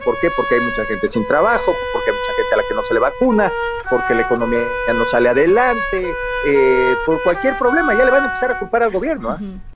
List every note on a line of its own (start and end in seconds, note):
0.00 1.09 C#5
1.13 3.28 B4
3.28 3.83 A#4
3.84 4.39 F#4
4.39 5.46 B4
5.46 6.00 C#5
6.02 6.54 B4
6.54 7.08 A#4
7.10 7.33 B4
7.33 7.61 G4
7.64 8.73 F#4